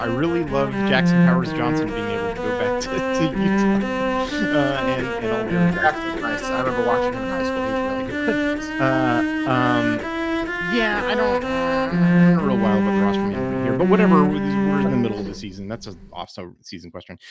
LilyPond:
\new Staff \with { instrumentName = "cello" } { \time 4/4 \tempo 4 = 126 c'8 ais8 gis8 g8 f4 dis4 | ais4 b4 c'4 g4 | c'4 d'4 c'8 ais8 a8 f8 | f'8 e'8 d'8 c'8 b4 c'4~ |
c'4 d'4 dis'2 | d'4 e'4 f'4 b4 | c'4 f4 g2 | c4 fis4 g2 | }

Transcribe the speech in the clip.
I really love Jackson Powers Johnson being able to go back to, to Utah uh, and and all the other guys. Jackson's nice. I remember watching him in high school. He's really good. Uh, um, Yeah, I don't. Uh, I'm not real wild about the roster management here, but whatever. We're in the middle of the season. That's an off-season question.